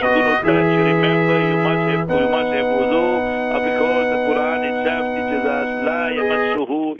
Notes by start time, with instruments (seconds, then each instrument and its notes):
0.00 tuba B3, trombone F#4, horn B4, trumpet D#5
0.42 tuba E3, trombone G#4, trumpet E5
2.06 tuba B3, trombone D#4, trumpet F#5
6.16 trombone G#4, trumpet D#5